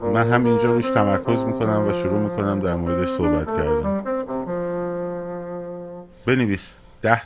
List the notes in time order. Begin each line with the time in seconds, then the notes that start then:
0.00 A#2
0.42 A#3
0.81 C4
1.23 C3
1.63 F3
2.84 C4
3.20 D4
3.46 A3
3.64 A#3
3.82 G3
4.04 C4
4.27 C3
4.45 F3